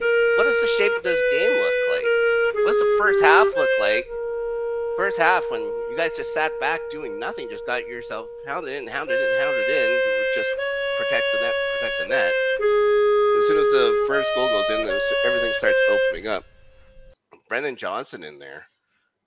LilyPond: \new Staff \with { instrumentName = "clarinet" } { \time 4/4 \tempo 4 = 119 ais'2 b'2 | ais'4 gis'4 g'4 c''4 | ais'1~ | ais'1~ |
ais'2 c''2~ | c''4 cis''2. | c''4 gis'2. | dis''4. cis''4. c''4 | }